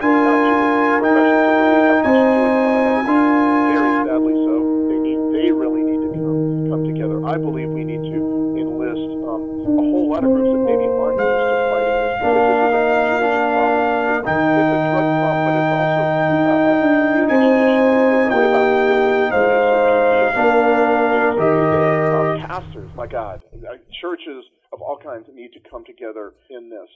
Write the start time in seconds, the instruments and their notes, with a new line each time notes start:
0.00 tuba D4, trombone F4, horn A#4, trumpet G#5
1.01 tuba D#4, trombone D#4, trumpet G5
2.03 tuba C4, horn C5, trumpet G#5
3.04 tuba D4, trombone F4, horn A#4
4.05 tuba D#4, trombone D#4, trumpet G5
6.11 tuba D#3
8.11 tuba D#4
9.64 tuba D4
10.19 tuba C4, horn C5
10.64 tuba A#3
11.15 tuba G#3, trumpet F5
12.20 tuba A#3, trombone D4, horn A#4
12.71 trombone D#4
13.21 trombone D4
14.25 tuba D#3, trombone D#4, trumpet G5
16.29 tuba D#4
16.80 tuba D4
17.28 tuba C4, horn C5, trumpet G#5
18.30 tuba A#3, horn G4, trumpet G5
19.30 tuba G#3, horn C5, trumpet F5
20.35 tuba A#3, trombone D4, horn A#4
21.36 tuba D#3, trombone G4, trumpet D#5